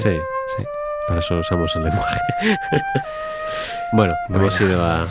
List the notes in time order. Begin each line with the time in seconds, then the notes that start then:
0.00 C5
0.63 D5
1.24 D#5
1.83 F5
2.47 G5
3.03 D#5
3.67 F5
4.29 D#5